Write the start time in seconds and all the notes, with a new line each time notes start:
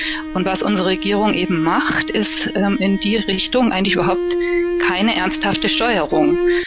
0.00 D#4
3.86 F4
4.96 D#4
6.11 F4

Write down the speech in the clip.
Und was unsere Regierung eben macht, ist ähm, in die Richtung eigentlich überhaupt keine ernsthafte Steuerung.